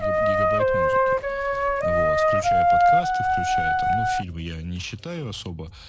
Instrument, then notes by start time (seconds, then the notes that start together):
flute
0.00 D#5
0.58 C5
1.21 C#5
1.80 D#5
2.43 F5
3.01 F#5